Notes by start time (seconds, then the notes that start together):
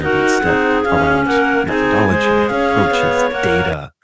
0.00 D#4 F#4 A#4 F#5
0.42 C4 D#4 G#4
0.83 C#4 F5
1.25 A#3 A#4 F#5
1.65 C4 D#4 G#4 G#5
2.09 G#3 G#4 C5
2.47 C#4 F5
2.54 C#5
2.90 B3
3.31 A#3 A#4 F#5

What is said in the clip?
are being set around methodology, approaches, data,